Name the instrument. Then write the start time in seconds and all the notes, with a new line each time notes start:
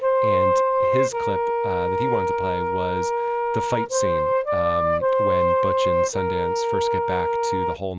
saxophone
0.00 C5
1.10 A#4
3.89 C5
4.44 D5
5.00 C5
6.12 A#4